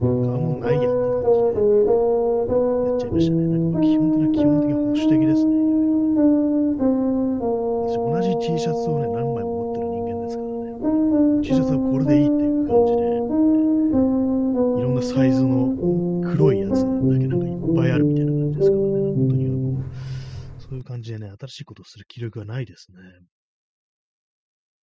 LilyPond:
\new Staff \with { instrumentName = "tuba" } { \time 4/4 \tempo 4 = 97 b,4 b4 ais8 gis8 ais4 | b4 e4 dis'4 d'4 | dis'2 d'4 c'4 | ais1~ |
ais4. dis'8 d'8 c'4 d'8~ | d'8 ais4 dis'4 c'4 b8~ | b8 c'4 f4 g8 c'8 c8 | f8 e8 d4 g4 c4 | }